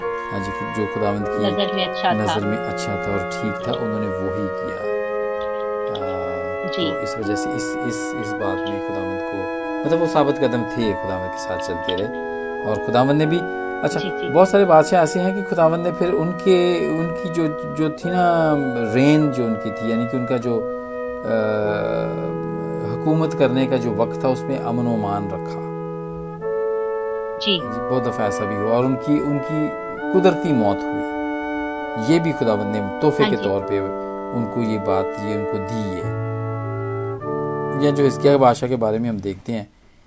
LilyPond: <<
  \new Staff \with { instrumentName = "trumpet" } { \time 4/4 \tempo 4 = 50 cis''4 dis''4 f''4 dis''4~ | dis''4 e''4 fis''4 gis''4~ | gis''4 a''4 gis''4 fis''4~ | fis''4 dis''2 fis''4 |
e''4 dis''4 e''2~ | e''2. d''4 | e''4 fis''2. | e''2. d''4 | }
  \new Staff \with { instrumentName = "horn" } { \time 4/4 ais'4 c''4 cis''2 | c''4 cis''4 b'2~ | b'4 cis''4 gis'4 fis'8 gis'8 | ais'4 b'2 cis''4~ |
cis''4 b'2.~ | b'2 cis''4 b'4 | a'2. b'4~ | b'4 a'4. g'8 fis'4 | }
  \new Staff \with { instrumentName = "trombone" } { \time 4/4 f'4 fis'4 gis'4 ais'4 | gis'2 fis'4 e'4~ | e'2~ e'8 dis'8 cis'4 | fis'1~ |
fis'2 gis'2~ | gis'2 a'4 fis'4 | e'4 d'2.~ | d'2 cis'4 a4 | }
  \new Staff \with { instrumentName = "tuba" } { \time 4/4 ais4 gis8 fis8 f4 fis4 | gis4 cis'4 dis'4 e'4 | dis'4 cis'4 b4 ais4 | fis4 b2 ais4~ |
ais4 b4 e2~ | e2 a4 b4 | cis'4 d'4. cis'8 b8 a8 | g4 a4 a,4 d4 | }
>>